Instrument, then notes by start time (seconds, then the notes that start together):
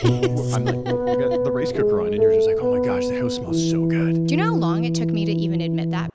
tuba
0.02 B2
0.87 B3
1.74 G#3
2.17 A3
2.60 B3
3.47 E3